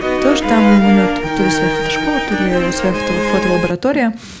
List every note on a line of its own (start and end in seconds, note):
0.00 0.22 B3
0.00 0.81 D#4
0.00 0.40 F#4
0.00 0.41 D#5
0.22 0.42 A#3
0.41 0.81 G#3
0.41 0.80 B4
0.41 1.21 F5
0.80 1.21 A#3
0.80 1.24 D4
0.80 2.51 A#4
1.22 2.03 D#3
1.22 3.71 D#4
1.22 2.93 G5
2.04 2.30 D#4
2.30 2.50 D4
2.53 2.74 C4
2.53 3.71 C5
2.74 2.91 A#3
2.91 3.71 G#3
2.91 3.71 G#5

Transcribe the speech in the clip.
тоже там у него то ли своя фотошкола, то ли своя фото фотолаборатория.